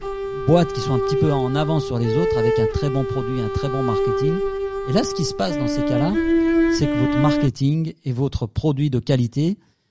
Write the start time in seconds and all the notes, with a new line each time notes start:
0.01 G4
2.04 A4
2.71 G4
5.48 D4
6.13 E4
6.81 D4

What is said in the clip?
boîtes qui sont un petit peu en avance sur les autres avec un très bon produit, un très bon marketing. Et là, ce qui se passe dans ces cas-là, c'est que votre marketing et votre produit de qualité